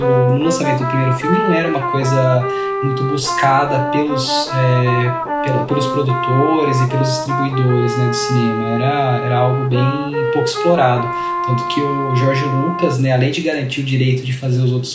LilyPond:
\new Staff \with { instrumentName = "trombone" } { \time 4/4 \tempo 4 = 148 b4 c'8 d'8 e'4 a'4 | g'8 f'8 e'4 g'2 | f'4 d'4 c'8 d'8 e'4 | f'8 e'8 d'4 c'4 f'4~ |
f'4 dis'4 f'8 g'8 gis'4~ | gis'1 | cis'4 ais'4 gis'8 fis'8 f'4~ | f'1 | }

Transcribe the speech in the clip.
No lançamento do primeiro filme, não era uma coisa muito buscada pelos, é, pelos produtores e pelos distribuidores né, do cinema. Era, era algo bem pouco explorado. Tanto que o George Lucas, né, além de garantir o direito de fazer os outros